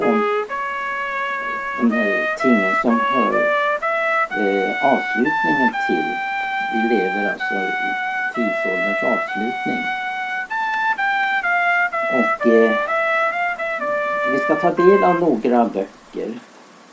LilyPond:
\new Staff \with { instrumentName = "trumpet" } { \time 4/4 \tempo 4 = 126 gis'4 cis''2. | dis''4 e''4 cis''4 d''4 | e''4 fis''2 a''4 | g''2.~ g''8 fis''8~ |
fis''4. e''2 fis''8~ | fis''2 a''4 g''4 | f''4 e''4 d''4 e''4 | f''8 e''8 d''2 c''4 | }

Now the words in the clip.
om de eh, här tingen som hör eh, avslutningen till. Vi lever alltså i tidsålderns avslutning. Och eh, vi ska ta del av några böcker.